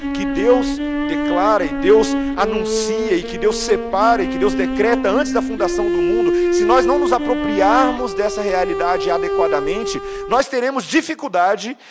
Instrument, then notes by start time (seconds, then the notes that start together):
viola
0.00 C#4
0.77 D4
1.58 C#4
2.37 A3
3.22 A#3
3.98 C4
5.58 F4
7.17 D4
7.97 G4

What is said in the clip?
que Deus declara e Deus anuncia e que Deus separa e que Deus decreta antes da fundação do mundo, se nós não nos apropriarmos dessa realidade adequadamente, nós teremos dificuldade